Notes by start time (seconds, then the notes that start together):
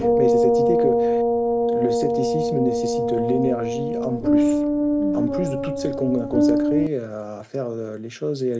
0.00 A#3
4.23 D4
5.27 C#4
6.32 D4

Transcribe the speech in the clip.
mais c'est cette idée que le scepticisme nécessite de l'énergie en plus, mmh. en plus de toutes celles qu'on a consacrées à faire euh, les choses et à